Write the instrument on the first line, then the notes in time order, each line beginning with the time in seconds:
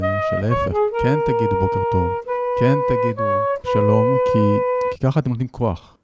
saxophone
0.00 D#5
0.48 C#5
0.69 G#4
0.90 A#4
2.25 B4
3.14 C#5
3.64 B4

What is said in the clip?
שלהפך, כן תגידו בוקר טוב, כן תגידו שלום, כי, כי ככה אתם נותנים כוח.